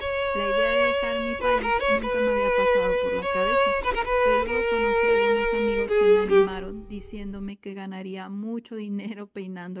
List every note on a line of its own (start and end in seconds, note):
0.00 1.40 C#5
1.40 1.61 B4
1.63 1.80 A#4
1.80 2.00 C#5
2.03 3.22 B4
3.22 3.82 C#5
3.83 3.93 B4
3.94 4.04 A#4
4.05 4.45 B4
4.46 5.87 A#4
5.88 6.28 G#4
6.29 6.49 G4